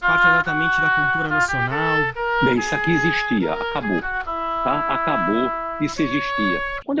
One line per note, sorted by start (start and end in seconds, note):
0.01 0.44 F4
0.45 1.29 F#4
1.29 1.47 F4
1.47 1.69 G4
1.70 2.13 A4
2.15 2.56 A#4
2.56 3.41 G#4
3.41 3.81 A#4
3.81 4.02 G#4
4.02 4.23 F#4
4.25 5.96 E4
5.96 6.81 C#5